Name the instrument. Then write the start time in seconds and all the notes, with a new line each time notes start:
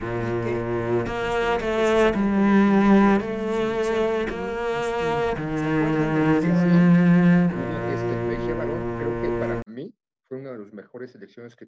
cello
0.00 A#2
1.06 A#3
1.60 A3
2.14 G3
3.20 A3
4.29 A#3
5.36 D#3
6.42 F3
7.51 A#2